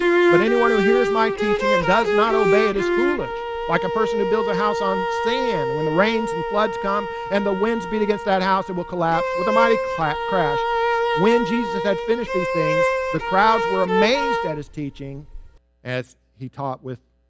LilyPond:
\new Staff \with { instrumentName = "violin" } { \time 4/4 \tempo 4 = 132 f'4 g'2 gis'8 c''8 | ais'8 gis'8 g'4 f'4 ais'4~ | ais'1~ | ais'1~ |
ais'1 | c''2 ais'2~ | ais'2. c''4~ | c''4 ais'4. a'8 ais'4 | }